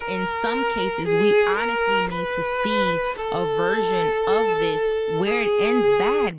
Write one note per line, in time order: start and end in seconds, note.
0.00 1.04 A#4
1.04 1.55 G#4
1.55 2.08 A#4
2.10 3.15 B4
3.16 5.25 A4
5.25 6.30 G#4